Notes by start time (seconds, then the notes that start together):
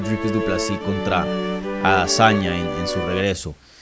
0.00 A3 E4 A4 C#5
0.80 F#3 D4 D5
1.62 G3 G4 B4
2.00 A3 C#5
2.42 B3 D5
2.84 F#4